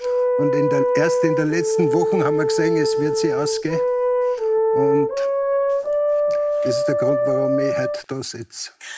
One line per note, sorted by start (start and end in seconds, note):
0.00 1.46 B4
1.48 3.66 A4
3.66 4.38 B4
4.38 5.09 A4
5.09 5.82 C#5
5.84 8.03 D5